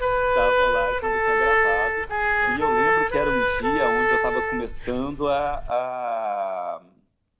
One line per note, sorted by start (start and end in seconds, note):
0.00 1.02 B4
1.02 2.06 A4
2.09 2.59 G#4
2.59 3.10 A4
3.10 3.63 B4
3.63 4.67 A4